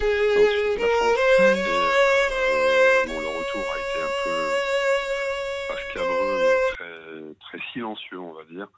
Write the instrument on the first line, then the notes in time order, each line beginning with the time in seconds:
violin
0.00 G#4
0.78 A#4
1.15 C5
1.54 C#5
2.29 C5
3.07 C#5
5.96 C5